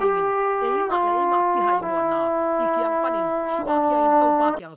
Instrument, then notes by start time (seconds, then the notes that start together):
trombone
0.00 G4
0.90 F4
1.81 E4
3.66 D4